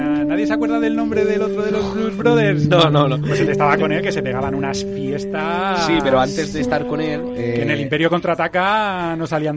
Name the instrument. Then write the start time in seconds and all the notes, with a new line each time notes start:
tuba
0.00 D4
1.12 G3
2.19 D3
3.27 G3
6.58 B3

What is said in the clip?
ha- ¿Nadie se acuerda del nombre del otro de los Blues Brothers? No, no, no. Pues él estaba con él, que se pegaban unas fiestas... sí pero antes de estar con él eh, Que en el Imperio Contraataca no salían